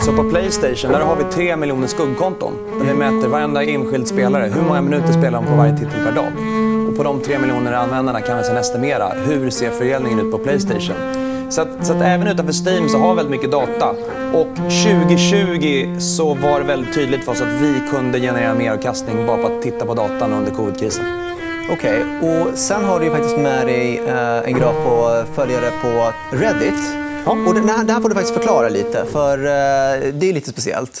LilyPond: \new Staff \with { instrumentName = "double bass" } { \time 4/4 \tempo 4 = 66 a8 gis8 fis4 gis4 a4~ | a8 g8 f8 e8 d8 d'8 a4 | d'8 c'8 b4 c'8 ais8 a8 g16 f16 | c'4 f4 a4 ais8 c'8 |
f2 f'8 e'8 d'4 | c'4 ais4 c'4 f'8 e'8 | d'8 c'8 ais2 dis4 | dis'4 d'4 a4 ais4 | }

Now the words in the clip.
Så på Playstation där har vi 3 miljoner skuggkonton. Där mm. Vi mäter varenda enskild spelare. Hur många minuter spelar de på varje titel per dag? Och på de 3 miljoner användarna kan vi sen estimera hur ser fördelningen ut på Playstation. Så, att, så att även utanför Steam så har vi väldigt mycket data. Och 2020 så var det väldigt tydligt för oss att vi kunde generera mer avkastning bara på att titta på datan under covidkrisen. Okej. Okay. sen har du faktiskt med dig eh, en graf på följare på Reddit. Ja. Och det, här får du faktiskt förklara lite, för eh, det är lite speciellt.